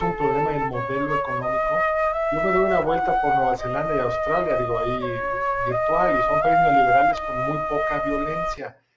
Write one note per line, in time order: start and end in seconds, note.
0.00 0.71 A4
0.72 1.41 C#5
1.41 2.13 D#5
2.13 2.84 E5
2.85 3.56 F#5
3.58 5.01 D#5
5.01 5.71 C#5
5.71 6.41 D#5
6.41 7.12 F5
7.12 8.55 D#5